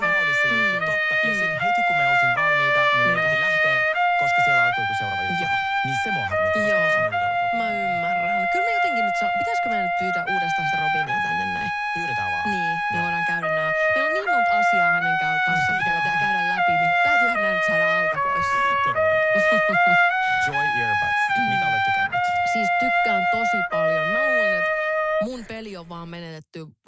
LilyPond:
\new Staff \with { instrumentName = "trumpet" } { \time 4/4 \tempo 4 = 76 d''4 dis''4 f''4 d''4 | dis''4 f''4 g''2 | dis''4 f''2.~ | f''4 g''4 gis''2~ |
gis''4 dis''4 f''4 fis''4 | gis''4 f''4 dis''4 cis''4 | dis''4 f''8 fis''8 gis''4 g''4 | f''2 dis''2 | }